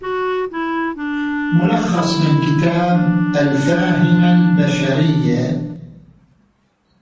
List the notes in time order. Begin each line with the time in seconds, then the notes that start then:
0.01 F#4
0.50 E4
0.95 D4
1.92 E4
2.89 D4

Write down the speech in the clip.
ملخص من كتاب الفاهمه البشرية